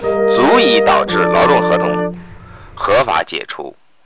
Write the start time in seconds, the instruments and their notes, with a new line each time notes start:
0.00 tuba G3, trombone A#3, horn A#4, trumpet D#5
1.07 tuba F3, trombone D4, horn A4, trumpet D5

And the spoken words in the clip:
足以导致劳动合同合法解除